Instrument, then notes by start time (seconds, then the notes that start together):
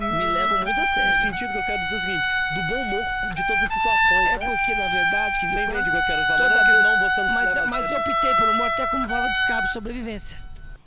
oboe
0.00 E5
0.65 G5
1.32 F#5
3.35 G5
3.69 A5
4.40 G5
5.74 F#5
7.72 E5
9.08 F#5